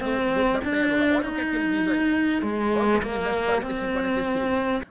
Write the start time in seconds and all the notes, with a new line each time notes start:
0.00 C4
0.64 D4
1.22 D#4
2.42 G#3
3.02 A#3
3.62 C4